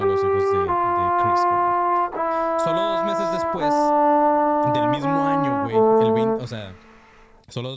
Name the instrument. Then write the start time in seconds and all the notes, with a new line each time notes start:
trombone
0.00 G4
0.67 F4
2.15 E4
3.59 D4
5.00 C#4
5.69 A3